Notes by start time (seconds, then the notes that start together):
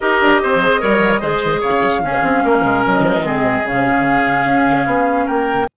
0.00 D#4 G4 A#4 D#5
0.21 D4
0.42 C4 C5
0.61 G#4
0.80 G3 A#4 C#5
1.20 G#3 G#4 C5
1.60 C#3 C#5 F5
2.03 C#4 G#4
2.23 C4
2.44 A#3 A#4
2.63 G#3
2.86 F#3 D#5
3.21 G#3 C4 G#4
3.64 C#3 C#4 F5
4.45 C#4
4.86 B3
5.25 A#3 A#4 G5